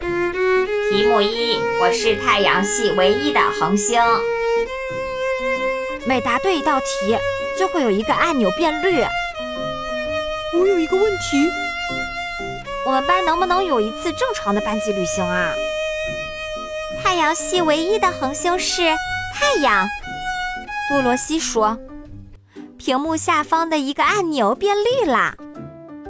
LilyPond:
\new Staff \with { instrumentName = "violin" } { \time 4/4 \tempo 4 = 90 f'8 fis'8 gis'4 ais'4 gis'4~ | gis'2 ais'4 c''4~ | c''4 cis''2. | dis''4 f''4 dis''2 |
f''2. cis''4 | dis''1~ | dis''1 | fis''4 gis''4 fis''4 gis''4 | }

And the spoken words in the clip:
题目一：我是太阳系唯一的恒星。每答对一道题，就会有一个按钮变绿。我有一个问题：我们班能不能有一次正常的班级旅行啊？太阳系唯一的恒星是太阳。多罗西说。屏幕下方的一个按钮变绿了。